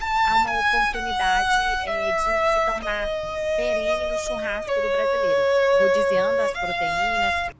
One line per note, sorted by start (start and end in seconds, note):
0.00 0.47 A5
0.47 0.93 G#5
0.93 1.87 F#5
1.87 2.80 E5
2.82 4.67 D#5
4.67 6.54 C#5
6.54 7.48 F5